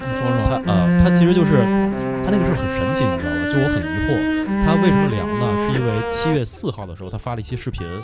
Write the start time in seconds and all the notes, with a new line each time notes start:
0.00 C4
0.64 F3
1.28 G3
1.91 C3
2.56 C4
3.21 D4
3.82 D#4
4.46 G3
5.09 G#3
5.77 A#3